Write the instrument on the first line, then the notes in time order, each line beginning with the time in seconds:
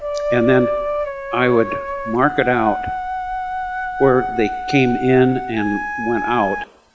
flute
0.00 D5
1.05 C#5
2.20 F#5
5.53 G#5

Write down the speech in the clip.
And then I would mark it out where they came in and went out